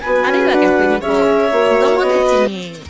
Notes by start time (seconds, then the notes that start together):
0.00 B3 F#4 B4 G#5
0.26 C#4
0.51 D4 F#5
1.00 C#4 G#4 C#5 E5
1.51 A#3 F#4
1.98 B3 D#5
2.25 B4